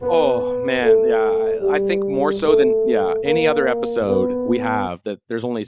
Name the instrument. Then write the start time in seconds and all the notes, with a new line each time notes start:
tuba
0.01 B3
0.81 A3
1.60 G3
2.45 A3
3.24 A#3
4.07 B3